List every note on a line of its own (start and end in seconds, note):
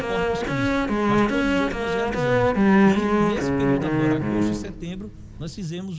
0.00 0.42 A#3
0.47 0.88 C#4
0.88 1.29 G#3
1.29 1.71 C#4
1.71 2.13 A#3
2.14 2.55 B3
2.55 2.95 G3
2.95 3.36 G#3
3.40 3.80 C#3
3.80 4.20 D#3
4.20 4.62 G#2